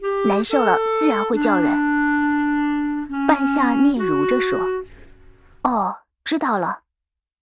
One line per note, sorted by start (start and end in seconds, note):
0.00 0.43 G4
0.49 1.33 A4
1.33 3.07 D4
3.09 3.96 C#4
3.96 4.83 F#4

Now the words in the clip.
难受了自然会叫人。”半夏嗫嚅着说：“哦，知道了。”